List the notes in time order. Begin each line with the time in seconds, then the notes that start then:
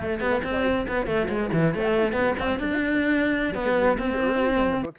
0.01 A3
0.20 B3
0.43 C4
0.88 B3
1.06 A3
1.28 G#3
1.52 E3
1.74 A3
2.12 B3
2.39 C4
2.59 D4
3.54 B3
3.98 C4